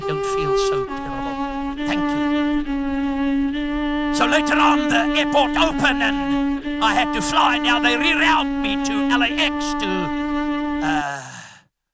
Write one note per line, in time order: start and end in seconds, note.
0.00 0.88 G4
0.88 1.76 C#4
1.76 2.65 D4
2.65 3.53 C#4
3.53 5.71 D4
5.71 6.59 C#4
6.64 8.38 D4
8.38 9.26 C#4
9.28 11.01 D4